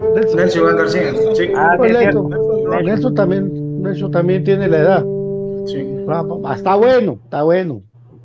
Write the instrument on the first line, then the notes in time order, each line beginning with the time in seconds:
tuba
0.00 A3
0.55 G#3
1.14 A3
1.46 G3
1.70 F#3
2.03 D3
2.32 A3
2.89 D3
4.59 G3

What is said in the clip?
Nelson, Nelson Iván García. Sí. Ah, sí, Nelson, Nelson, también, Nelson también tiene la edad. Sí. Está bueno, está bueno.